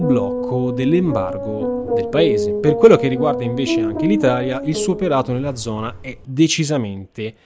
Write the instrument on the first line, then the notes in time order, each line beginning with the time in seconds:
tuba
0.00 B3
1.08 C#4
1.60 B3
1.87 A#3
2.12 G#3
2.64 A#3
3.15 B3
3.66 E4
3.95 D#4
4.20 C#4
4.73 G#3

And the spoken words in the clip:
blocco dell'embargo del paese. Per quello che riguarda invece anche l'Italia, il suo operato nella zona è decisamente